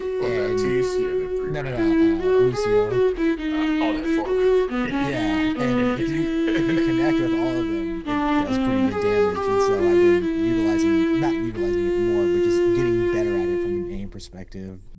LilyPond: \new Staff \with { instrumentName = "viola" } { \time 4/4 \tempo 4 = 138 fis'1 | e'4 fis'8. gis'4 fis'8 e'8 dis'16~ | dis'4~ dis'16 e'8 fis'4 b8 cis'8 dis'16~ | dis'8. b4 e'2~ e'16~ |
e'2~ e'8 d'4 c'8~ | c'8 gis'4 g'4 f'4 e'8~ | e'2~ e'8 f'4.~ | f'1 | }